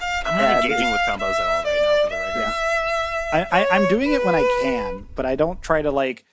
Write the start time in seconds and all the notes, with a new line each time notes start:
0.00 F5
0.24 E5
0.69 F5
1.19 E5
1.64 D5
2.09 E5
3.50 C#5
4.04 B4